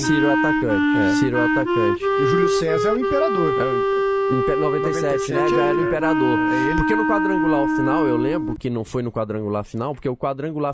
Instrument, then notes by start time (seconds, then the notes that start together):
clarinet
0.01 D#4
0.65 D4
1.31 D#4
1.64 F4
2.00 G4
2.64 G#4
2.99 G4
5.30 F4
5.96 D#4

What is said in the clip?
Ciro é o atacante. É. Ciro é o atacante. E o Júlio César é o imperador. É o Imper- 97, 97 né? é Já era o imperador. É ele. Porque no quadrangular final, eu lembro que não foi no quadrangular final, porque o quadrangular